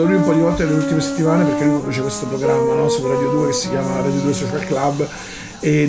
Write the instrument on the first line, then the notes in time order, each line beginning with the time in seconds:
bassoon
0.00 D4
0.60 C#4
1.23 D4
1.81 G#3
2.41 A#3
3.00 B3
3.62 F#3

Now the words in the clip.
da lui un po' di volte nelle ultime settimane perché lui conduce questo programma no, su Radio 2 che si chiama Radio 2 Social Club e